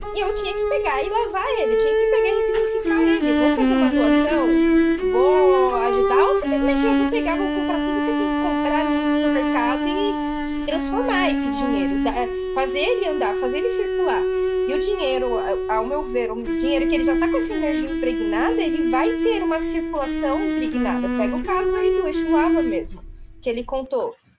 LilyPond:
\new Staff \with { instrumentName = "viola" } { \time 4/4 \tempo 4 = 84 gis'2 a'2 | e'8 d'8 c'8 d'8 e'4 fis'4 | g'4 cis'4 d'2~ | d'2. cis'4~ |
cis'4 fis'2.~ | fis'2. e'4~ | e'8 dis'8 e'2. | dis'4 b4 fis'4 e'4 | }